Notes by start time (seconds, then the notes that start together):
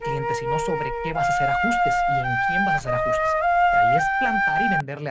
0.00 A#4
1.14 F5
2.23 G5
2.85 D#5
3.41 F5
3.98 G5